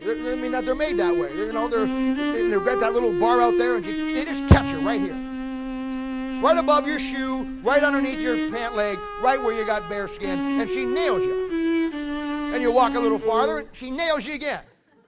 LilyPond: \new Staff \with { instrumentName = "viola" } { \time 4/4 \tempo 4 = 141 dis'2 f'4 dis'8 d'8 | c'4 d'8 f'8 g'4 f'4~ | f'4 dis'4 cis'2 | c'1~ |
c'2 cis'4 dis'4 | gis'1 | cis'4 fis'2 e'4 | d'2 cis'4 a4 | }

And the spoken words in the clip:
They're, I mean, that they're made that way. They're, you know, they're, they've got that little bar out there, and she, they just catch her right here right above your shoe, right underneath your pant leg, right where you got bare skin, and she nails you. And you walk a little farther, and she nails you again.